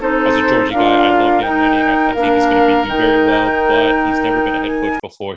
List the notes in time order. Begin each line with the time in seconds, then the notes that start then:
0.00 C4 D#4 A4 C5
0.70 D4 F4 A#4 F5
1.42 D#4 G5
2.14 A#3 D4 F5
2.86 D#3 D#4 G5
4.66 G#5